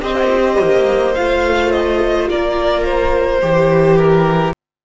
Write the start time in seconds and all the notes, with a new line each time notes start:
0.00 C4 G4 C5 D#5
0.58 A#3
1.14 A3 F4 F5
1.71 D#5
2.29 A#3 A#4 D5
2.84 C5
3.40 E3 G4
3.97 A#4